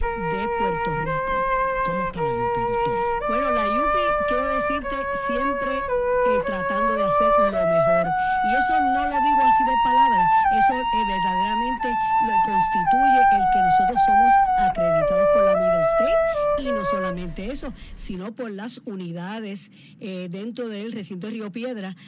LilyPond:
\new Staff \with { instrumentName = "flute" } { \time 4/4 \tempo 4 = 112 ais'2 c''2 | ais'2 d''2~ | d''4 cis''2 b'4 | cis''4 d''4 e''4 fis''4~ |
fis''4 a''4 ais''4 a''8 g''8 | ais''2 a''2 | g''4 fis''4 g''4 fis''8 e''8 | d''4 e''4. d''8 cis''4 | }